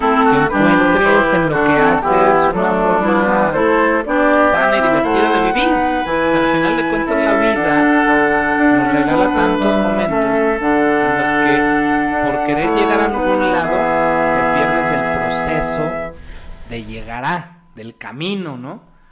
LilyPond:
<<
  \new Staff \with { instrumentName = "flute" } { \time 4/4 \tempo 4 = 119 a'4 b'4 c''8 b'8 a'4 | g'4 a'4 b'4 c''4 | d''4 e''4 fis''2 | gis''2 e''4 fis''4~ |
fis''2. e''4~ | e''4 fis''2.~ | fis''2. e''4~ | e''1 | }
  \new Staff \with { instrumentName = "oboe" } { \time 4/4 e'8 fis'8 g'2 fis'4 | e'4 d'2 a'4 | g'2 c''4 b'4~ | b'2 a'2~ |
a'2 b'2 | a'1~ | a'4 cis''4 b'8 fis'8 gis'4~ | gis'1 | }
  \new Staff \with { instrumentName = "clarinet" } { \time 4/4 c'4 d'4 e'4 d'8 c'8 | b4 a4 e'8 b8 e'4 | d'4 c'8 e'4. dis'4 | e'2. d'4~ |
d'1 | cis'4 d'2.~ | d'4 e'4 dis'4 b4~ | b1 | }
  \new Staff \with { instrumentName = "bassoon" } { \time 4/4 a4 g8 f8 e4 d4 | e4 fis4 g4 a4 | b4 c'4 a4 b4 | e2 cis'4 d'4 |
d4 d'8 cis'8 b8 a8 g4 | a4 d2. | d'4 a4 b4 e4~ | e1 | }
>>